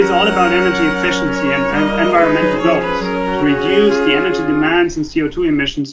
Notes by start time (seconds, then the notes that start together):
0.00 F#3 C#4 A#4 F#5
1.32 C#5
1.71 G3 A#3 D#5
2.13 G#3 D#4 G#4 B4
2.39 F#3
2.58 F3 C#4 C#5
2.81 B4
2.99 F#3 A#4
3.26 F#4
3.44 C#3 G#4
3.89 F4